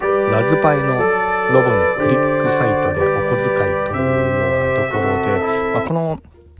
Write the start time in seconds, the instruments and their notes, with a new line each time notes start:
0.00 tuba G3, trombone G4, horn B4, trumpet D5
0.96 tuba F#3, horn A4, trombone A4
1.50 horn B4
1.97 tuba D3, trombone G4, horn C5
2.45 trombone F#4
2.95 tuba G3, trombone G4, horn B4
3.92 tuba C3, horn C5, trumpet E5
4.90 tuba C4, trombone F#4, horn A4
5.41 trombone E4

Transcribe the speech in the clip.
ラズパイのロボにクリックサイトでお小遣いというようなところで、まあ、この、